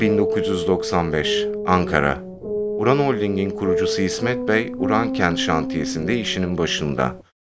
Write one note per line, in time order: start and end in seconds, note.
0.00 1.19 A3
1.19 1.79 G#3
1.81 2.41 F#3
2.43 3.62 G#3
3.62 4.19 A3
4.19 4.78 B3
4.78 5.98 C4
6.00 7.20 F#3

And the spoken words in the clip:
1995, Ankara. Uran Holding'in kurucusu İsmet Bey, Uran Kent şantiyesinde işinin başında.